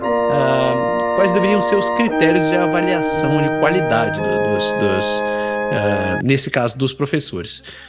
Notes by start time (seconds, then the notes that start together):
0.00 A#3 F4 D5 A#5
2.06 D#4 A#4 G5
3.13 D#3
4.15 G#3 C5 G#5